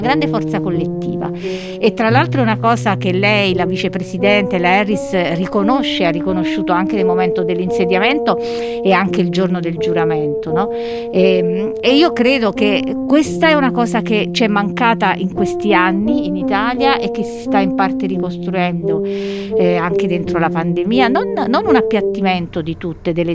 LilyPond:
\new Staff \with { instrumentName = "tuba" } { \time 4/4 \tempo 4 = 86 dis4 f4 fis4 b,4~ | b,4 fis4 b4 cis'4 | d'4 dis'4 a4 ais4~ | ais4 f4 a4 ais4 |
a4 ais4 c'4 f4~ | f2 f'8 e'8 d'8 c'8 | ais4 c'4 f4 g4 | a8 g8 f4 g4 a8 g8 | }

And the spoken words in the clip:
grande forza collettiva. E tra l'altro una cosa che lei, la vicepresidente, la Harris, riconosce, ha riconosciuto anche nel momento dell'insediamento e anche il giorno del giuramento. No? E, ehm, e io credo che questa è una cosa che ci è mancata in questi anni in Italia e che si sta in parte ricostruendo eh, anche dentro la pandemia, non, non un appiattimento di tutte delle